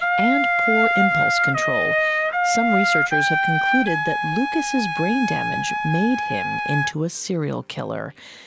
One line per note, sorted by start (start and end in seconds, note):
0.00 1.54 F5
1.54 2.31 D#5
2.31 3.08 F5
3.10 3.85 G5
3.85 6.93 G#5